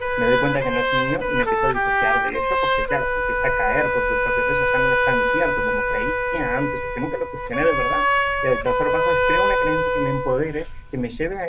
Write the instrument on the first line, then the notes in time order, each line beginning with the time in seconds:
oboe
0.00 B4
0.60 C5
1.20 B4
1.45 A4
1.74 G4
2.33 C5
2.88 B4
7.52 C#5
8.64 B4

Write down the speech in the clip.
me doy cuenta que no es mío y me empiezo a disociar de ello porque claro, se empieza a caer por su propio peso, ya no es tan cierto como creía antes, porque nunca lo cuestioné de verdad. Y el tercer paso es creo una creencia que me empodere, que me lleve a